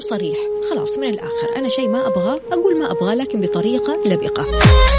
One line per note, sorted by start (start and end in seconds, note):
0.00 1.19 G#4
1.19 1.58 A#4
1.58 2.39 C5
2.43 3.22 A#4
3.22 4.84 G#4